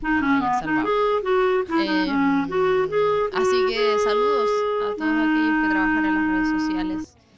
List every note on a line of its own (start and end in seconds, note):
0.02 0.21 D#4
0.21 0.40 C#4
0.40 0.61 B3
0.63 0.83 D#4
0.83 1.22 G#4
1.22 1.63 F#4
1.68 1.85 E4
1.85 2.05 D#4
2.05 2.47 C#4
2.47 2.88 F#4
2.88 3.30 G#4
3.32 3.73 F#4
3.73 4.97 G#4
4.97 7.04 D#4